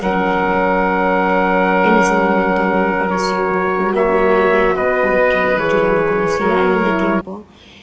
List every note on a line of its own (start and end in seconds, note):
0.00 3.90 F#3
0.00 3.11 C#4
0.00 3.92 A#4
0.00 3.10 F#5
3.10 5.57 F#4
3.10 3.92 C#5
3.92 4.74 A#3
3.92 4.75 C#5
3.92 4.76 E5
4.75 5.55 B3
4.75 6.39 B4
4.75 5.58 D#5
5.55 6.37 E3
5.55 6.39 G#4
5.55 7.21 C#5
6.39 7.21 F#3
6.39 6.80 F#4
6.39 7.21 A#4
6.82 7.21 E4